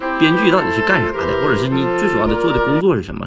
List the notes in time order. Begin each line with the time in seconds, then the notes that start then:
0.00 C4 E4 G4 C5
0.29 B3
0.56 A3 A4
0.87 F4
1.12 E3 G4 A#4
1.69 F3 F4 A4
2.25 A#3 A#4 D5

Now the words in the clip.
编剧到底是干啥的？或者是你最主要的做的工作是什么？